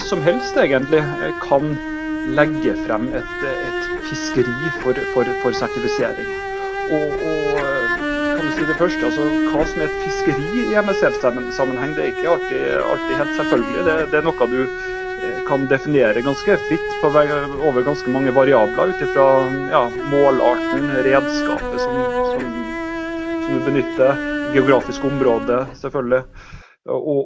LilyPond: \new Staff \with { instrumentName = "cello" } { \time 4/4 \tempo 4 = 75 g'4 f'4 dis'2 | f'4 dis'8 f'8 g'4 gis'8 g'8~ | g'4 gis'8 f'8 d'8 dis'16 f'16 dis'4 | g'4 gis'4 fis'2 |
e'8 dis'8 cis'8 fis'2~ fis'8 | gis'2 fis'2~ | fis'4 e'4 d'4 b4 | e'2 d'4 cis'4 | }